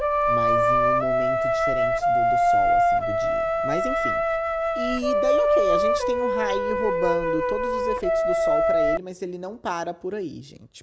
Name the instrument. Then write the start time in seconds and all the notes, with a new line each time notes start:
flute
0.00 D5
1.00 E5
2.00 F5
3.00 E5
5.01 D5
6.00 B4
8.02 E5